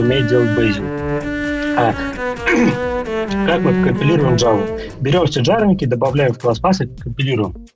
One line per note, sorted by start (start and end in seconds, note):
0.00 0.79 D4
0.80 1.22 D3
1.22 1.90 D4
1.92 2.15 C#4
2.16 2.36 B3
2.36 2.59 A#3
2.61 3.05 B3
3.05 3.27 A3
3.27 3.50 G3
3.52 3.95 F#3
3.95 4.18 G#3
4.20 4.41 E3
4.41 4.86 A3